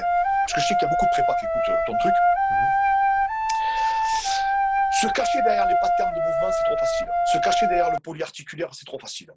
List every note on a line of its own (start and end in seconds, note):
0.00 0.23 F5
0.23 0.47 G5
0.50 1.42 F5
1.42 1.89 E5
1.90 2.34 F5
2.34 3.27 G5
3.27 4.21 A5
4.23 5.16 G5
5.17 6.11 F5
6.11 7.04 E5
7.05 7.98 F5